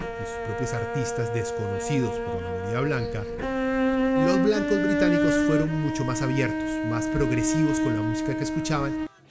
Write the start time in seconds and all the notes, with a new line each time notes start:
0.00 A#3
3.41 C4
4.53 D4
5.67 D#4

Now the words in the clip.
y sus propios artistas desconocidos por la mayoría blanca, los blancos británicos fueron mucho más abiertos, más progresivos con la música que escuchaban